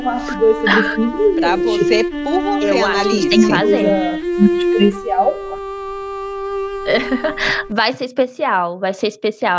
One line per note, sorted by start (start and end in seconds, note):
0.00 1.40 D4
1.42 2.11 F4
2.11 2.80 D4
2.83 3.17 G4
3.17 3.52 F4
3.52 4.21 D#4
4.21 4.91 F4
4.92 7.71 G4